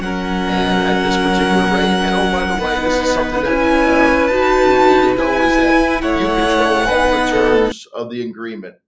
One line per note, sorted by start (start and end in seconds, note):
0.00 2.57 F#3
0.00 2.61 C#4
0.00 2.58 A#4
0.00 3.43 F#5
2.58 3.45 B3
2.58 3.45 D#4
2.58 6.01 B4
3.45 4.30 C#4
3.45 4.31 E4
3.45 4.27 G#5
4.27 5.15 D#4
4.27 5.16 F#4
4.27 5.13 A5
5.16 6.88 E4
5.16 6.02 E4
5.16 6.01 G#5
6.01 6.88 A3
6.01 6.86 C#5
6.01 7.72 F#5
6.86 7.72 B3
6.86 7.72 D#4
6.86 7.29 B4
7.31 7.72 A4